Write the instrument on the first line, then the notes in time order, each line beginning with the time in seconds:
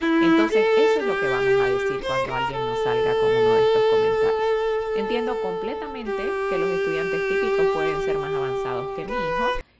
violin
0.01 E4
0.50 A4
0.99 G4
2.02 C5
2.29 A#4
2.53 A4
6.04 G4
9.08 B4